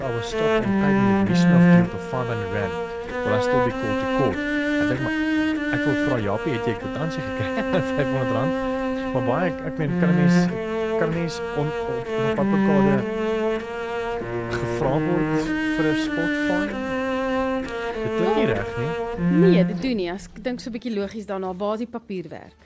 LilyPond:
\new Staff \with { instrumentName = "cello" } { \time 4/4 \tempo 4 = 97 ais8 a8 g4 f4 ais4~ | ais4 b4 c'4 d'4 | dis'4 d'4 ais4 c'4~ | c'1 |
f4 a4 ais4. a8 | g4 a4 ais4 ais,4 | dis4 dis'4 d'4 c'4~ | c'8 ais8 a4 ais4 f4 | }